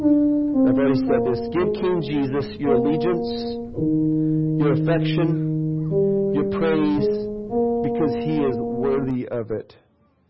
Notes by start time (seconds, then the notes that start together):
0.00 D4
0.53 C4
1.07 A#3
1.59 G#3
2.64 A#3
3.77 D#3
5.90 G3
6.96 G#3
7.49 A#3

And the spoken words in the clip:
I've already said this. Give King Jesus your allegiance, your affection, your praise, because he is worthy of it.